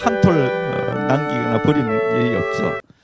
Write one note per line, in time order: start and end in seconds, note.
0.00 0.94 G3
0.00 0.90 B4
0.00 1.86 D5
0.00 0.94 G5
0.90 1.86 D4
0.90 2.31 A4
0.90 1.88 F#5
1.86 2.80 A3
1.86 2.80 C#5
1.86 2.80 E5
2.35 2.80 G4